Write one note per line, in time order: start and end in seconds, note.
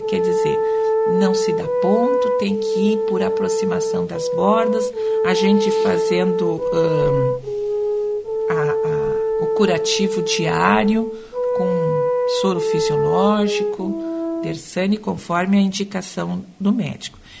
0.00 1.63 A4
1.63 2.45 B4
2.47 4.11 A4
4.12 4.93 B4
4.93 6.57 A4
6.57 7.39 B4
7.43 8.24 G#4
8.24 11.32 A4
11.32 12.53 B4
12.53 13.35 A4
13.35 13.76 G#4
13.78 14.60 E4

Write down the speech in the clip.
Quer dizer, não se dá ponto, tem que ir por aproximação das bordas, a gente fazendo hum, a, a, o curativo diário com soro fisiológico, Dersane, conforme a indicação do médico.